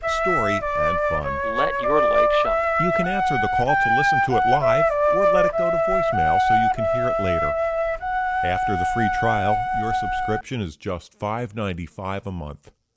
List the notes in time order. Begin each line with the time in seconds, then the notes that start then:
0.02 E5
0.60 D5
1.22 C#5
1.83 D5
2.44 E5
3.03 F#5
3.67 G5
4.29 F#5
4.60 E5
4.89 D5
5.52 E5
6.11 F#5
6.75 E5
7.99 F#5